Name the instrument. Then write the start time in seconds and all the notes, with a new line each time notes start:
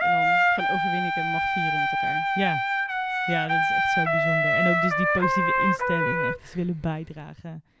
trumpet
0.00 F5
0.58 G5
2.88 F#5
3.48 G5
4.05 E5
4.90 D5
5.21 C5
5.80 B4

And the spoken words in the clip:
En dan gaan overwinningen mag vieren met elkaar. Ja. ja, dat is echt zo bijzonder. En ook dus die positieve instelling, echt iets willen bijdragen.